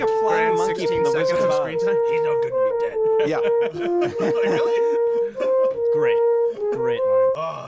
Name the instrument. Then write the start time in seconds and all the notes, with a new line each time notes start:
horn
0.00 A4
0.80 A#4
1.17 C5
1.71 A#4
2.50 C5
2.70 A#4
2.92 A4
3.32 A#4
3.73 F4
4.11 A#4
5.34 C5
5.74 A#4
6.56 G#4
6.75 A#4
6.95 C5